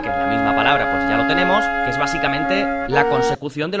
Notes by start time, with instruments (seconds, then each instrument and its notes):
0.00 bassoon C#3, clarinet C#4, oboe G#4, flute F5
2.40 bassoon C#4
2.90 bassoon A#3, oboe A#4, flute F#5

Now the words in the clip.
Que en la misma palabra pues ya lo tenemos, que es básicamente la consecución del